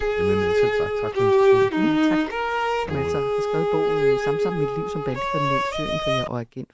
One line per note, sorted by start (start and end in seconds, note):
0.00 1.13 G#4
1.14 1.71 G4
1.71 2.28 D#4
2.30 2.87 A#4
2.88 5.15 G#4
5.15 5.71 C#5
5.71 6.28 D#5